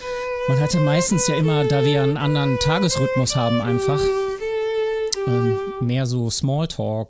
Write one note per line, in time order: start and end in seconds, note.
0.00 0.72 B4
0.72 1.08 C5
1.10 1.43 B4
1.43 2.16 A4
2.20 2.88 B4
2.88 3.25 C5
3.29 3.65 D5
3.65 4.38 G4
4.39 5.13 A4
5.14 5.87 G4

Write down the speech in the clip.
Man hatte meistens ja immer, da wir einen anderen Tagesrhythmus haben, einfach ähm, mehr so